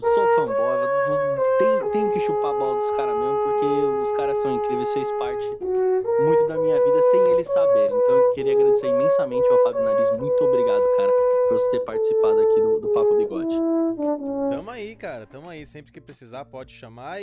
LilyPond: \new Staff \with { instrumentName = "horn" } { \time 4/4 \tempo 4 = 131 ais'4 cis''2 c''4 | gis'1~ | gis'1~ | gis'16 fis'4 ais'4 b'4.~ b'16~ |
b'16 cis''4 b'4 gis'4 cis''8.~ | cis''16 b'4 cis''4 b'4.~ b'16~ | b'2 a'2 | gis'4 e'4. d'8 cis'4 | }